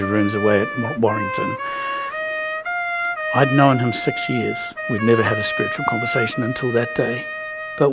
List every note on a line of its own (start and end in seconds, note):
0.00 1.02 D5
1.06 1.57 C5
1.57 2.10 C#5
2.10 2.63 D#5
2.64 3.16 F5
3.16 3.68 D#5
3.68 4.73 F5
4.75 4.98 D#5
4.98 5.24 C#5
5.24 5.77 D#5
5.77 6.29 F5
6.30 7.88 D#5